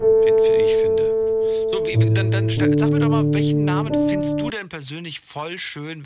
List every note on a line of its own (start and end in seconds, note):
0.00 1.93 A3
1.93 2.56 A2
2.56 3.85 D3
3.89 4.50 D4